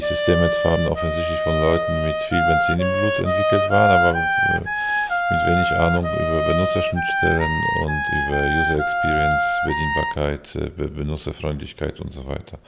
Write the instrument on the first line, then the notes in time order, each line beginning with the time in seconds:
clarinet
0.01 D5
0.94 D#5
2.30 F5
2.77 C#5
3.24 D#5
3.69 F5
4.13 G5
4.64 G#5
5.08 F5
6.01 D#5
6.94 G5
7.38 A#5
7.86 G#5
8.30 G5
8.77 F5
9.68 A#5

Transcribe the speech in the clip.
Systeme zwar offensichtlich von Leuten mit viel Benzin im Blut entwickelt waren, aber äh, mit wenig Ahnung über Benutzerschnittstellen und über User Experience, Bedienbarkeit, äh, Benutzerfreundlichkeit und so weiter.